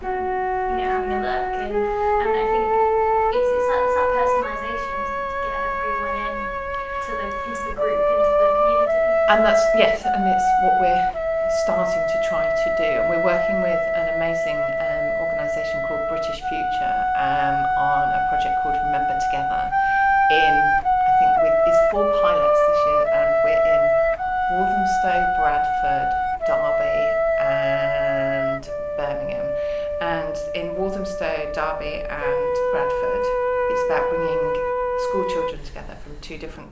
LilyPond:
\new Staff \with { instrumentName = "flute" } { \time 4/4 \tempo 4 = 54 fis'4. gis'8 a'4 b'4 | cis''2. d''4 | e''4 fis''4 e''2~ | e''2~ e''8. fis''4~ fis''16~ |
fis''4.~ fis''16 g''4 fis''8 e''8 d''16~ | d''8. e''4 fis''2 e''16~ | e''4.~ e''16 d''2~ d''16~ | d''4 b'2. | }